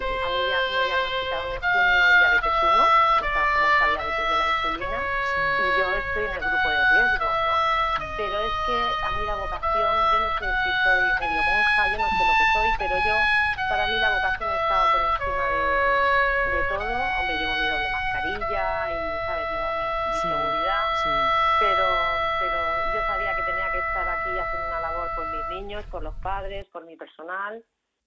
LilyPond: \new Staff \with { instrumentName = "oboe" } { \time 4/4 \tempo 4 = 75 c''2 f''4 e''4 | d''4 e''4 cis''2 | fis''4 e''4 dis''2 | e''4 fis''4 gis''4 a''4 |
gis''4 fis''4 e''4 cis''4~ | cis''4 fis''2 e''4~ | e''1~ | e''1 | }